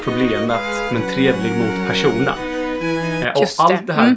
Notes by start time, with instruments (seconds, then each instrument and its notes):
0.00 cello B3, viola D#4, violin F#4 D#5
0.31 cello A#3
0.47 cello G#3, viola G#4, violin B4 F5
0.95 cello F#3, viola C#4, violin F#5
1.41 violin A#4
2.35 cello B3, viola D#4, violin B4
2.80 cello E3, viola E4, violin G#5
3.00 viola D#4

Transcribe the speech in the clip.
problemet men trevlig mot personen. Eh, och allt det här mm.